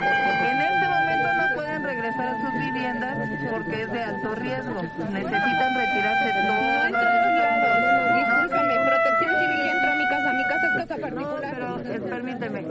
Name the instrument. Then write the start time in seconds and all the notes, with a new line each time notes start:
trumpet
0.00 G5
1.58 A5
5.32 G5
6.92 F5
8.50 E5
9.26 F#5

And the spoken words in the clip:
En este momento no pueden regresar a sus viviendas porque es de alto riesgo. Necesitan retirarse todo. No en todos lados. Discúlpeme, protección civil ya entró a mi casa. Mi casa es casa particular. No, pero permíteme.